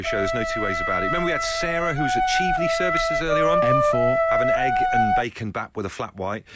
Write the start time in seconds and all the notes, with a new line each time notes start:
0.03 E5
1.95 F#5
2.57 E5
3.27 D5
3.92 E5
4.57 F#5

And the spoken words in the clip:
show. There's no two ways about it. Remember, we had Sarah, who was at Chieveley Services earlier on. M4. Have an egg and bacon bap with a flat white.